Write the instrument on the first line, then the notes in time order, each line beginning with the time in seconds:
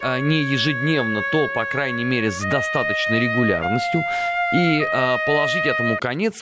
trumpet
0.00 C#5
2.39 D#5
3.61 F5
4.79 D#5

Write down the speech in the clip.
э, не ежедневно, то, по крайней мере, с достаточной регулярностью. И положить этому конец